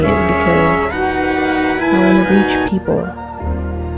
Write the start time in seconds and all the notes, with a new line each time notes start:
0.00 C#4 G#4 C#5 E5
0.89 D#4 F#4 B4 F#5
1.77 E4 G#5
2.24 D#4 F#4